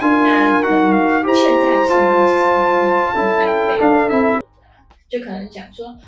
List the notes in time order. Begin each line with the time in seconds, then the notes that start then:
0.00 D4 F4 A#4 G#5
0.62 D#4 F#4 F#5
0.92 F5
1.23 E4 G4 C5 A#5
1.89 F4 A5
3.12 C#4 E4 A4
3.46 G5
3.79 D4 F5
4.09 C4 E4 E5